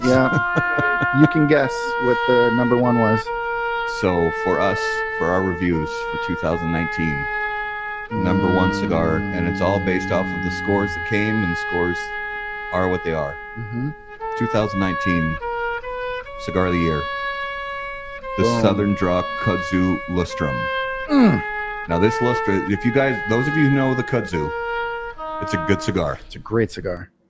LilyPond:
\new Staff \with { instrumentName = "oboe" } { \time 4/4 \tempo 4 = 74 f'2 ais'4. a'8 | ais'4 a'2 ais'4 | gis'2 ais'4 gis'4~ | gis'1~ |
gis'4. a'8 cis''4 ais'8 b'8 | cis''2~ cis''8 c''8 cis''4~ | cis''4 c''4 gis'4 a'4 | gis'2 ais'4 dis'4 | }